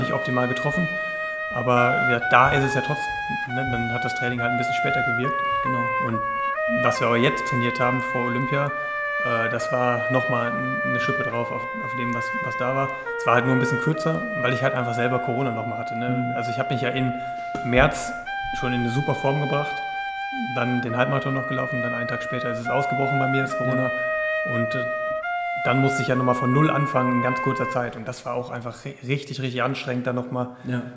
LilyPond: \new Staff \with { instrumentName = "trumpet" } { \time 4/4 \tempo 4 = 69 dis''2 f''8 fis''8 gis''4 | fis''4 f''4 cis''8 c''8 cis''8 dis''8 | c''2 d''4 dis''4 | d''4 c''2 ais'4 |
dis''4 f''2.~ | f''4 g''2. | dis''2 f''4 dis''4~ | dis''4 f''4 cis''4 c''4 | }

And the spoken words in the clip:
Nicht optimal getroffen. Aber ja, da ist es ja trotzdem, ne, dann hat das Training halt ein bisschen später gewirkt. Genau. Und was wir aber jetzt trainiert haben vor Olympia, das war nochmal eine Schippe drauf auf, auf dem, was, was da war. Es war halt nur ein bisschen kürzer, weil ich halt einfach selber Corona nochmal hatte. Ne? Mhm. Also ich habe mich ja im März schon in eine super Form gebracht, dann den Halbmarathon noch gelaufen, dann einen Tag später ist es ausgebrochen bei mir, das Corona. Ja. Und äh, dann musste ich ja nochmal von Null anfangen in ganz kurzer Zeit. Und das war auch einfach richtig, richtig anstrengend, da nochmal ja.